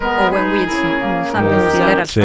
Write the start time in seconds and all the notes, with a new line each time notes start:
0.00 G#3 B3 A#4 B4
0.31 D#4 G#4
0.65 C#3 E4 A#4
1.00 A#3
1.32 D#3 D#4 G4
1.71 C#4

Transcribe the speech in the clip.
Owen Wilson, Musa, Ben Musa. Stiller è il